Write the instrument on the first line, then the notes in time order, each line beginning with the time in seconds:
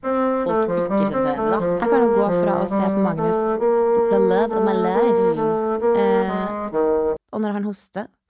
bassoon
0.03 C4
0.47 A3
0.67 F3
0.89 G3
1.12 C4
1.36 A3
1.58 F3
1.83 A#3
2.25 F3
2.69 G3
3.16 A3
3.58 A#3
4.48 A3
4.92 A#3
5.35 A3
5.80 A#3
6.27 G#3
6.71 D#3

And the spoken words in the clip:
folk ikke kjenner seg igjen i, da. Jeg kan jo gå fra å se på Magnus, the love of my life, Mm. eh, og når han hoster,